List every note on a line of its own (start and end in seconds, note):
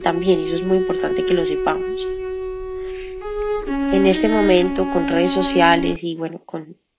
0.01 3.21 F#4
3.21 3.67 G#4
3.67 4.11 C#4
4.11 4.57 D#4
4.58 5.95 C#4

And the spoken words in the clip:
también y eso es muy importante que lo sepamos. En este momento, con redes sociales y bueno, con